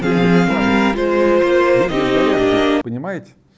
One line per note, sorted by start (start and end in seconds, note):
0.00 0.47 F3
0.00 0.93 C4
0.00 0.49 G#4
0.00 0.95 F5
0.49 0.94 G3
0.49 0.96 A#4
0.93 1.41 G#3
0.93 1.87 F4
0.93 1.88 C5
0.93 1.90 C5
1.42 1.89 A#3
1.88 2.36 C4
1.88 2.36 D#4
1.88 2.81 G4
1.88 2.81 D#5
2.36 2.81 A#3
2.36 2.81 D4